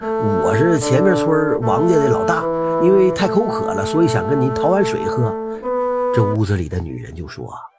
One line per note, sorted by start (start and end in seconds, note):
0.00 0.79 A3
0.79 1.59 D3
1.61 2.37 A3
2.37 3.17 E3
3.18 5.58 A3
5.61 6.36 B3